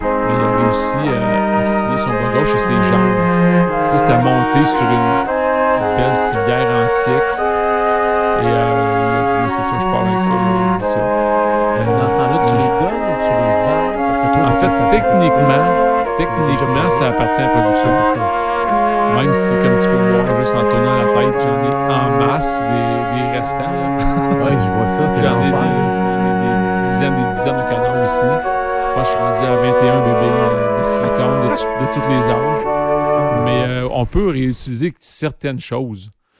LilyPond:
<<
  \new Staff \with { instrumentName = "flute" } { \time 4/4 \tempo 4 = 57 gis'4 dis''2~ dis''8 f''8 | fis''4 gis''8 fis''2~ fis''8 | f''4 ais''4~ ais''16 gis''4 fis''8.~ | fis''16 dis''4 f''2 cis''8.~ |
cis''16 fis''4 f''4 dis''4.~ dis''16~ | dis''16 f''2. fis''8.~ | fis''2.~ fis''8 e''8 | d''2 cis''4 d''4 | }
  \new Staff \with { instrumentName = "flute" } { \time 4/4 dis'4 ais'4 c''2 | ais'4 c''8 gis'8 cis''4 dis''4 | cis''2~ cis''16 c''4 ais'8.~ | ais'16 gis'4. ais'8 c''4 ais'8.~ |
ais'8. c''8 cis''2 c''8.~ | c''16 cis''4 gis'2 ais'8.~ | ais'2 b'4 cis''4 | b'2 a'2 | }
  \new Staff \with { instrumentName = "trombone" } { \time 4/4 c'4 dis'4 gis'2 | fis'8 f'8 dis'4 ais'4 gis'4~ | gis'4 fis'8. f'8 dis'4 cis'8.~ | cis'16 dis'4 cis'4 c'4 f'8.~ |
f'16 dis'4 f'4 ais'4 gis'8.~ | gis'4~ gis'16 cis'2~ cis'8.~ | cis'2 dis'8 e'8 fis'4~ | fis'4 e'2 fis'4 | }
  \new Staff \with { instrumentName = "cello" } { \time 4/4 gis4 g4 gis8 fis8 f8 dis8 | dis'8 cis'8 c'4 ais4 c'4 | cis'4~ cis'16 fis4 gis4 ais8.~ | ais16 c'4 cis'4 a4 ais8.~ |
ais16 dis'4 ais8 gis8 fis4 gis8.~ | gis16 cis4 cis'4 cis4 fis8.~ | fis2 b4 ais4 | b8 a8 gis4 a4 d4 | }
>>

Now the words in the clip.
mais il a réussi à scier son bras gauche et ses jambes. Ça, c'était monté sur une belle civière antique. Et euh, il a dit, moi, c'est ça, je pars avec ça, là, oublie ça. Euh, Dans ce temps-là, tu les j'ai- donne ou tu les vends? Parce que toi, En ça fait, te- ça- ça techniquement, déjà techniquement, ça appartient à la production. Ah, c'est ça. Même si, comme tu peux voir, juste en tournant la tête, j'en ai en masse des, des restants. Là. Oui, je vois ça, c'est l'enfer. j'en ai des dizaines des dizaines de cadavres ici. Je pense que je suis rendu à 21 bébés euh, de silicone de, de tous les âges. Oh Mais euh, on peut réutiliser certaines choses.